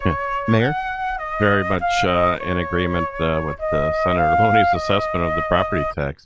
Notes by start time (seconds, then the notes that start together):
0.00 C#5
0.59 F#5
1.18 D#5
1.80 F5
2.05 D#5
2.38 C#5
3.58 D#5
4.17 F5
4.74 D#5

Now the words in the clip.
Mayor? very much uh, in agreement uh, with uh, Senator Looney's assessment of the property tax